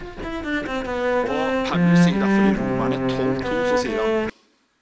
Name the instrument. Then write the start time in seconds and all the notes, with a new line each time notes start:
cello
0.00 F4
0.23 E4
0.43 D4
0.66 C4
0.85 B3
1.26 C4
1.73 F3
2.12 G3
2.56 C3
3.42 B3
3.86 A3